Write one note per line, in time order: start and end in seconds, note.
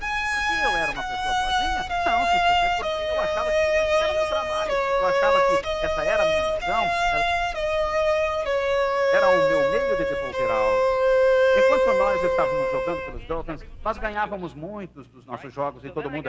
0.00 0.94 G#5
0.95 1.89 F#5
1.89 2.82 F5
2.82 4.69 D#5
4.69 5.62 C#5
5.63 6.57 D#5
6.61 7.54 F5
7.54 8.45 D#5
8.45 10.32 C#5
10.32 13.13 C5